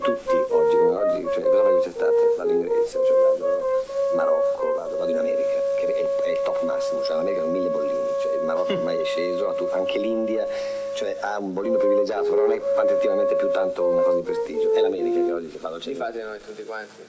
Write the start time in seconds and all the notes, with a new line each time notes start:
0.00 C#5
0.26 C5
0.49 A#4
0.96 D#5
1.23 C#5
1.42 C5
1.95 A#4
2.41 G#4
2.66 A#4
2.92 C5
3.39 C#5
3.60 C5
3.86 C#5
4.57 C5
4.83 C#5
11.61 C5
12.13 G#4
12.59 C#5
13.77 C5
14.25 A#4
14.53 A4
14.96 F4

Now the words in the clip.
tutti oggi come oggi cioè cosa fai quest'estate? Vado in Grecia cioè vado Marocco, vado, vado, in America, che è il, è il, top massimo, cioè l'America sono mille bollini, cioè il Marocco ormai è sceso, anche l'India cioè, ha un bollino privilegiato, però non è quantitativamente più tanto una cosa di prestigio, è l'America che oggi si fa. Infatti noi tutti quanti.